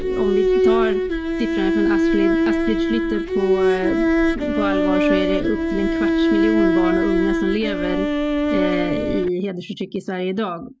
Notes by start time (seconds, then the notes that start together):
0.00 F#4
1.09 E4
3.27 F#4
3.82 E4
4.38 D4
5.42 E4
7.62 D4